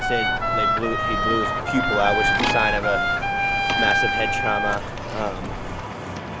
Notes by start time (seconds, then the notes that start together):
0.00 F#5
0.40 E5
0.81 D#5
1.64 F5
2.03 G5
2.40 G#5
2.82 F5
3.20 G5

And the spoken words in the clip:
say they blew he blew his pupil out, which is a sign of a massive head trauma. Um,